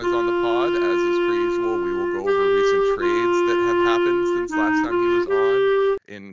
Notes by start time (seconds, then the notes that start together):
0.01 F4
2.23 G4
2.99 F4
4.48 D#4
4.88 F4
5.27 G4